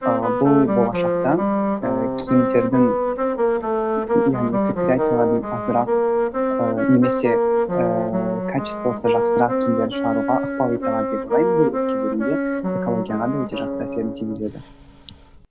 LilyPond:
\new Staff \with { instrumentName = "bassoon" } { \time 4/4 \tempo 4 = 133 c'8 b8 a8 g8 f4 g4 | c4 c'4 b4 c'8 ais8 | a4 ais8 gis8 g8 f8 dis4 | gis4 ais4 c'4 cis'8 c'8 |
ais4 f4 fis4 gis4 | ais4 c'4 cis'2 | c'4 ais4 c'4 cis'4 | fis4 gis4 cis2 | }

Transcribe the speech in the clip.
бұл болашақта ә, киімдердің яғни предприятиялардың азырақ ә, немесе ә, качествосы жақсырақ киімдерді шығаруға ықпал ете алады деп ойлаймын. Бұл өз кезегінде экологияға да өте жақсы әсерін тигізеді